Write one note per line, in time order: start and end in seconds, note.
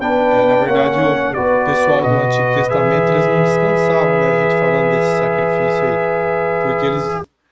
0.00 0.65 B3
0.00 0.69 D4
0.00 0.67 B4
0.00 0.67 G5
0.65 1.33 A#3
0.65 1.35 C#4
0.65 1.34 C#5
0.65 1.33 F#5
1.33 2.04 B3
1.33 2.69 F#4
1.33 7.24 B4
1.33 2.01 D5
2.03 2.70 B2
2.03 2.69 D#5
2.69 7.24 E3
2.69 7.24 G#4
2.69 7.24 E5